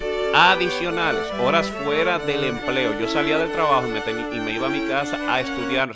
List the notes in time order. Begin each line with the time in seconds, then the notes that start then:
0.00 D4 F#4 A4 D5
0.22 C#4
0.40 B3 G4 B4 G5
0.63 C#5
0.83 A3 A4 D5 F#5
1.28 G3 B4 E5
1.72 A3 A4 C#5
2.13 D3 D5 F#5
2.60 D4 A4
2.99 C#4 E4 E5
3.45 D4 F#5
4.30 G5
4.54 C#4 E4
4.95 D4 F#5
5.18 B4
5.37 A#3 C#4 C#5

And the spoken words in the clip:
adicionales, horas fuera del empleo. Yo salía del trabajo y me, iba a mi casa a estudiar.